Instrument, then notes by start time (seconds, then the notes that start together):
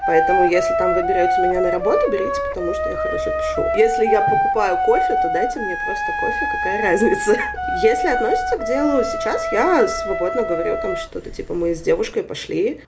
flute
0.00 G5
0.52 E5
1.02 F#5
1.53 E5
1.79 D5
2.04 C#5
2.56 D#5
3.54 E5
3.77 F#5
4.04 G5
4.54 F#5
5.55 G#5
7.54 F#5
8.57 E5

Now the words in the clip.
Поэтому, если там вы берете меня на работу, берите, потому что я хорошо пишу. Если я покупаю кофе, то дайте мне просто кофе, какая разница. Если относится к делу, сейчас я свободно говорю там что-то, типа, мы с девушкой пошли